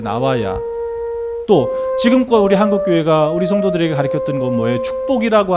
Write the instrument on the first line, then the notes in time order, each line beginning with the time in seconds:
horn
0.00 A#4
1.49 C5
2.28 D5
3.05 D#5
3.82 C5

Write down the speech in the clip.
나와야 또 지금껏 우리 한국 교회가 우리 성도들에게 가르쳤던 건 뭐예요? 축복이라고